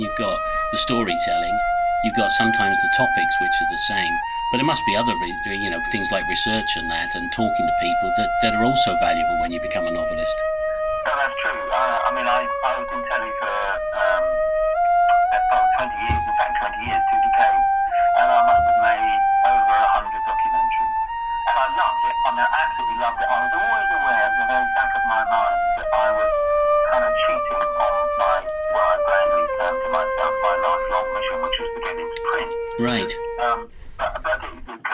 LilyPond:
\new Staff \with { instrumentName = "flute" } { \time 4/4 \tempo 4 = 57 dis''4 f''4 g''4. gis''8 | ais''4 gis''2 f''4~ | f''4 dis''4. cis''4.~ | cis''4 dis''4 f''8 fis''8 gis''4 |
g''4 f''4 g''4 a''4 | ais''2 g''2 | f''8 dis''8 d''8 dis''8 d''4 dis''8 d''8 | c''2 ais'2 | }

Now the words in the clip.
you've got the storytelling. You've got sometimes the topics, which are the same, but there must be other, you know, things like research and that and talking to people that, that are also valuable when you become a novelist. No, that's true. Uh, I mean, I, I was in telly for um, about 20 years, in fact 20 years, two decades, and I must have made over 100 documentaries. And I loved it. I mean, I absolutely loved it. I was always aware at the very back of my mind that I was kind of cheating on my, well, I grandly termed to myself my lifelong mission, which was to get into print. Right. Um, but, but it, it,